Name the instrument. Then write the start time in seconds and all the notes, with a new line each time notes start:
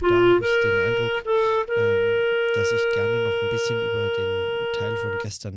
clarinet
0.01 F4
0.40 A#4
1.24 A4
1.67 A#4